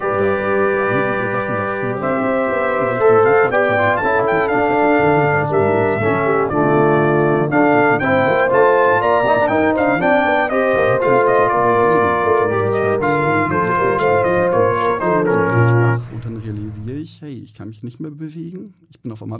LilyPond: <<
  \new Staff \with { instrumentName = "trumpet" } { \time 4/4 \tempo 4 = 120 d''1 | e''2~ e''8 f''8 g''4 | a''8 g''8 f''2 e''4~ | e''4 d''2 f''4 |
g''4 a''4 ais''4 g''8 f''8 | g''4 dis''4 f''8 dis''8 d''4~ | d''4. dis''8 f''4 c''4 | f''8 dis''8 cis''4 c''8 ais'4. | }
  \new Staff \with { instrumentName = "horn" } { \time 4/4 b'1 | c''2. d''4 | a'2. ais'4 | a'8 g'8 f'2 a'4 |
c''2 d''4 ais'8 c''8 | d''4 c''2 ais'4~ | ais'2. a'8 ais'8 | c''4. ais'8 a'4 f'4 | }
  \new Staff \with { instrumentName = "trombone" } { \time 4/4 g'1~ | g'2 a'4 g'8 f'8 | e'4 d'2. | cis'4 a2 d'4 |
e'4 f'4. dis'16 d'16 dis'4 | d'4 g'4 f'2~ | f'4 g'4 f'2~ | f'2 dis'8 cis'4. | }
  \new Staff \with { instrumentName = "tuba" } { \time 4/4 g1 | c'4 b4 a4 b4 | cis'4 d'4 d4 g4 | a4 d2 d'4 |
c'8 ais8 a4 ais4 dis'8 d'8 | c'8 b8 c'8 ais8 a4 ais4~ | ais8 a8 g4 d8 dis8 f8 g8 | a8 f8 ais4 f4 ais,4 | }
>>